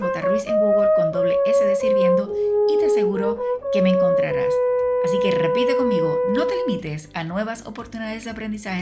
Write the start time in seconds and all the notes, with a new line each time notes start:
0.00 C5
0.21 C#5
0.46 D#5
1.12 C#5
1.80 C5
2.26 G#4
3.13 A#4
3.36 B4
3.61 C#5
4.27 B4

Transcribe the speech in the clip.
J. En Google con doble S de sirviendo y te aseguro que me encontrarás. Así que repite conmigo, no te limites a nuevas oportunidades de aprendizaje.